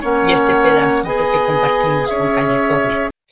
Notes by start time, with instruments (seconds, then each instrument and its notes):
0.00 bassoon A#3, clarinet C#4, oboe C#5, flute F#5
1.03 bassoon B3, clarinet G#4, oboe D#5, flute G#5
2.06 bassoon C#4, oboe C#5, flute E5